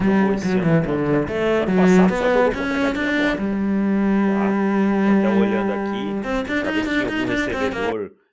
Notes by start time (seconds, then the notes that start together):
0.00 G3
0.43 F#3
0.63 E3
0.85 D3
1.28 A3
1.67 F#3
2.09 B3
2.54 C#4
2.95 D4
3.38 G3
6.23 C4
6.48 D4
6.65 D#4
6.86 D4
7.08 D#4
7.27 D4
7.52 C4
7.72 A#3